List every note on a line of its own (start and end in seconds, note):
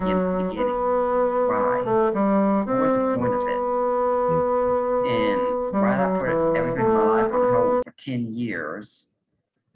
0.00 0.52 F#3
0.56 1.84 B3
1.84 2.11 A3
2.13 2.65 G3
2.65 3.19 C4
3.19 5.72 B3
5.72 5.96 G3
5.96 6.22 F#3
6.25 6.76 E3
6.76 7.29 A3
7.30 7.82 B3